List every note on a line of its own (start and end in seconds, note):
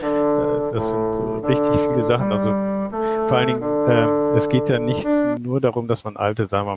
0.00 0.71 D3
0.74 1.41 A2
1.41 2.13 D3
2.18 2.90 G3
2.91 3.59 A3
3.59 5.02 D3
5.02 5.37 D4